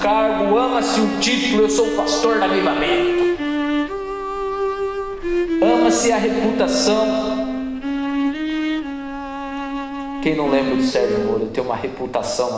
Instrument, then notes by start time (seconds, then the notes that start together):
viola
0.00 C#4
1.83 D4
2.84 F4
3.38 D4
3.88 G4
5.22 F4
5.48 E4
5.99 C4
7.81 C#4
8.33 D#4
8.82 C#4
10.45 C4
10.92 G#3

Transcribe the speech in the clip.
cargo, ama-se o título. Eu sou pastor da avivamento ama-se a reputação. Quem não lembra do Sérgio Moro? Tenho uma reputação